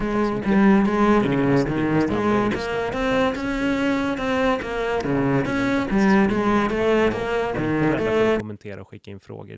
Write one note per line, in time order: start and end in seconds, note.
0.00 0.42 G#3
0.45 0.85 G3
0.85 1.24 G#3
1.24 1.66 C#3
1.68 2.09 D#3
2.09 2.51 G#3
2.54 2.92 A#3
2.92 3.34 C4
3.35 4.17 C#4
4.17 4.59 C4
4.62 5.03 A#3
5.04 5.45 C#3
5.45 5.87 C#4
5.90 6.29 G3
6.29 6.70 G#3
6.70 7.11 A3
7.11 7.53 A#3
7.57 7.98 D#3
7.98 8.40 A3